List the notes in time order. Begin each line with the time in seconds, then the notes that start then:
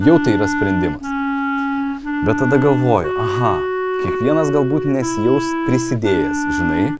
0.00 D4
1.00 C#4
2.02 D4
3.00 F#4
4.97 E4
6.02 D4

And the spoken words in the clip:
Jau tai yra sprendimas. Bet tada galvoju, aha, kiekvienas galbūt nesijaus prisidėjęs, žinai,